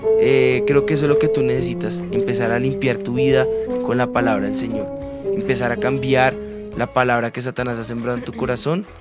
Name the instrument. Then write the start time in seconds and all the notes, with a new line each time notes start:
tuba
0.02 A3
0.52 G#3
1.06 A3
1.57 F3
2.09 G3
3.15 A3
3.66 B3
4.17 C4
4.71 C#4
5.23 G3
5.74 G#3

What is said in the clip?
eh, creo que eso es lo que tú necesitas, empezar a limpiar tu vida con la palabra del Señor, empezar a cambiar la palabra que Satanás ha sembrado en tu corazón